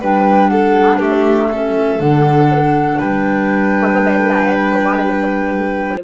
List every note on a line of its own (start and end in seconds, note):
0.00 1.00 G3
0.00 1.51 D4
0.00 0.50 B4
0.00 0.48 G5
0.48 0.98 A4
0.48 0.98 F#5
0.98 2.00 A3
0.98 1.48 G4
0.98 2.00 E5
1.51 1.99 C#4
1.51 2.98 A4
1.99 3.00 D3
1.99 5.97 D4
1.99 3.00 F#5
2.98 5.97 G3
2.98 5.97 B4
2.98 5.97 G5